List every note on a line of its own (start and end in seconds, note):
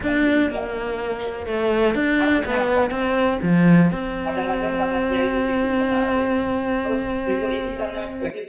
0.02 0.50 D4
0.50 1.46 A#3
1.46 1.94 A3
1.94 2.43 D4
2.45 2.90 B3
2.90 3.39 C4
3.42 3.91 F3
3.91 8.30 C4